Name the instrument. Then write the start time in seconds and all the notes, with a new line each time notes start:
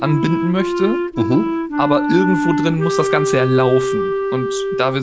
clarinet
0.00 E4
0.54 F4
1.13 E4
1.69 D4
2.77 G4